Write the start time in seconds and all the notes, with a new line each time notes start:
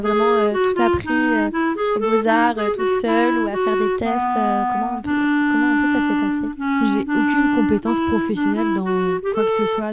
0.03 G#4
0.51 F#4
0.74 F4
1.03 D#4
1.50 E4
1.75 G#4
1.99 A4
2.25 D#4
2.55 G#4
2.75 F#4
3.04 E4
3.50 F#4
4.01 B3
5.03 D4
6.55 C#4
7.04 D4
7.83 E4
8.33 D4
8.54 E4
8.82 F#4
9.22 G4
9.33 A4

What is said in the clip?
vraiment tout appris aux beaux-arts toute seule ou à faire des tests comment, un peu, comment un peu ça s'est passé? J'ai aucune compétence professionnelle dans quoi que ce soit.